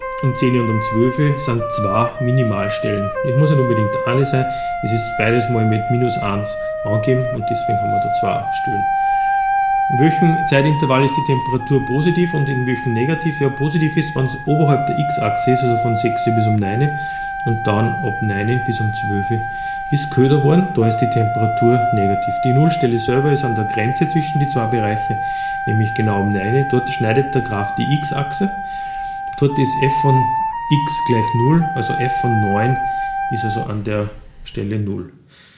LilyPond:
\new Staff \with { instrumentName = "flute" } { \time 4/4 \tempo 4 = 57 c''4. d''8 dis''4 c''4 | f''2 dis''4 f''4 | g''2 ais''4 gis''4~ | gis''4.~ gis''16 f''2 g''16~ |
g''2.~ g''8. f''16~ | f''4.~ f''16 g''2~ g''16~ | g''1 | a''4 ais''4 g''2 | }